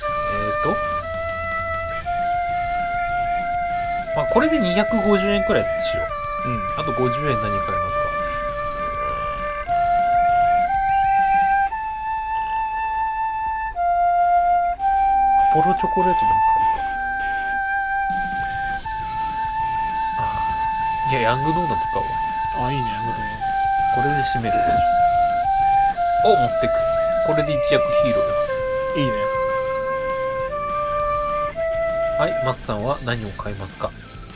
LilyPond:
\new Staff \with { instrumentName = "flute" } { \time 4/4 \tempo 4 = 59 d''4 e''4 f''2 | e''2 d''2~ | d''4. f''4 g''4 a''8~ | a''4. f''4 g''4 a''8~ |
a''8 g''2 a''4.~ | a''2. g''4 | f''4 g''8 f''8 e''4 d''4 | c''2 d''4 e''4 | }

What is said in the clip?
えっ、ー、と。まあこれで250円くらいしよ う。うん。あと50円何買えますか ポロチョコレートでも買うか。ああ。いやヤングドーナツ買うわ。あいいねありがとうございこれで締める。を持ってく。これで一躍ヒーローよ。いいね。はい松さんは何を買いますか？